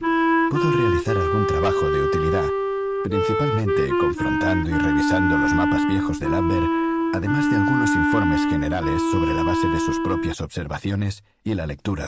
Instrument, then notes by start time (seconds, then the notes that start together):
clarinet
0.01 E4
0.52 F4
1.04 G4
3.09 A4
3.64 G4
3.87 F4
4.14 D#4
4.68 D4
6.20 E4
7.22 D4
8.78 E4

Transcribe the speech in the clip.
Pudo realizar algún trabajo de utilidad, principalmente confrontando y revisando los mapas viejos del Abber, además de algunos informes generales sobre la base de sus propias observaciones y la lectura